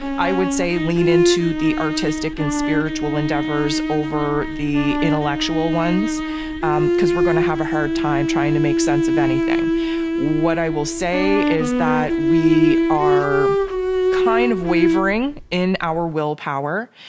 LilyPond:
\new Staff \with { instrumentName = "viola" } { \time 4/4 \tempo 4 = 127 cis'4. dis'8 f'4 dis'4~ | dis'4 d'4 dis'2~ | dis'2 d'4 dis'4~ | dis'2 f'2 |
e'1~ | e'2.~ e'8 d'8~ | d'8 b4 e'2 fis'8 | g'4 fis'2 e'4 | }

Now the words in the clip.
I would say lean into the artistic and spiritual endeavors over the intellectual ones because um, we're going to have a hard time trying to make sense of anything. What I will say is that we are kind of wavering in our willpower.